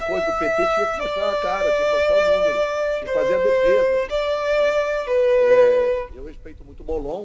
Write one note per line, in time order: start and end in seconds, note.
0.00 0.99 E5
0.99 3.02 D5
3.06 4.08 C5
4.10 5.07 D5
5.07 6.08 B4